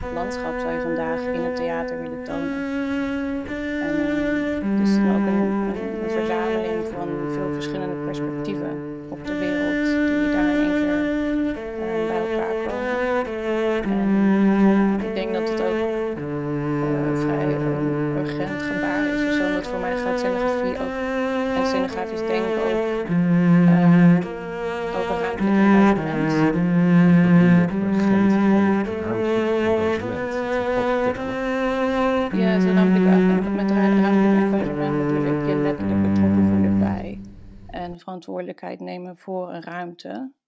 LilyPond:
\new Staff \with { instrumentName = "cello" } { \time 4/4 \tempo 4 = 52 b2 cis'4 d'4 | g4 a4 d2 | d'2 a4 b8 a8 | g4 a4 d2 |
d'4 b4 c'4 a4 | f4 ais4 g8 dis8 f4 | g4 a4 b4 c'4 | fis4 g4 d4 g,4 | }